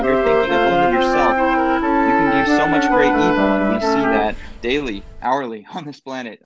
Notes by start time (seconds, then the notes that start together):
0.00 C4 G4 C5 E5
0.23 A#3
0.46 A3 F4 F5
0.68 F3
0.91 C4 G5
1.11 D5
1.35 E4 C5
1.57 A#4
1.80 C#4 A4 A5
2.25 G5
2.45 D4 F#5
2.70 C#4
2.89 B3 B4
3.12 A3
3.35 G3 E5
3.78 A3 C#4 A4
4.02 G4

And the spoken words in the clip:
you're thinking of only yourself, you can do so much great evil. And we see that daily, hourly on this planet.